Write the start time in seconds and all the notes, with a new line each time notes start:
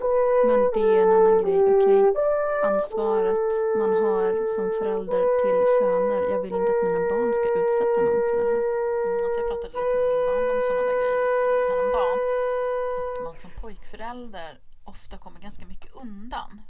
0.00 B4
0.72 A4
1.43 G4
2.15 D5
2.90 A4
5.07 B4
6.50 A#4
9.73 B4